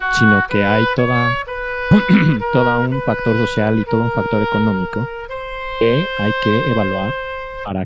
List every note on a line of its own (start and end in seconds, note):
0.00 0.48 F#4
0.49 0.97 B4
0.97 1.45 C#5
1.46 2.40 B4
2.40 2.88 A#4
2.90 3.86 B4
3.86 5.29 A#4
5.29 7.68 C5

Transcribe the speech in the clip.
sino que hay toda, todo un factor social y todo un factor económico que hay que evaluar para